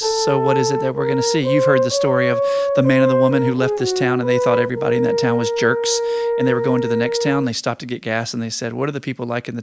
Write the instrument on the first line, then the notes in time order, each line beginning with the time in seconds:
horn
0.01 A4
0.94 A#4
1.43 C5
1.89 C#5
2.83 C5
3.30 A#4
3.58 G#4
3.79 F#4
4.21 B4
4.73 A#4